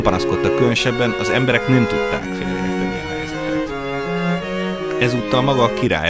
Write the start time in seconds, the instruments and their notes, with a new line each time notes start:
0.00 cello C#3, viola F4, violin G#4 C#5
0.75 cello A#3, viola F#4, violin C#5 F#5
1.46 cello G#3, viola G#4, violin B4 F5
2.19 cello F#3, viola C#4, violin A#4 F#5
2.95 cello D#3, viola D#4
3.32 violin C5
3.65 cello C#3, viola G#4, violin C#5 F5
4.04 cello F3
4.40 cello F#3, viola A#4, violin D#5
4.75 cello D#3, viola F#4
5.15 cello G#3, viola D#4, violin C5
5.48 viola G#4
5.67 viola F#4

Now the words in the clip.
panaszkodtak különösebben, az emberek nem tudták félreérteni a helyzetet. Ezúttal maga a király